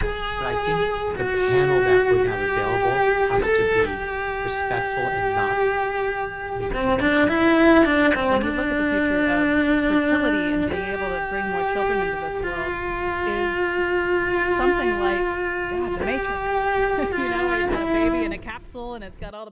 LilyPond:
\new Staff \with { instrumentName = "cello" } { \time 4/4 \tempo 4 = 105 gis'2 fis'2 | g'2 a'8. g'4~ g'16~ | g'2.~ g'8. c'16~ | c'16 d'8 e'4 d'8 c'8 d'4~ d'16~ |
d'2~ d'8. g'4~ g'16~ | g'4.~ g'16 f'2~ f'16~ | f'1 | g'2 f'4 e'4 | }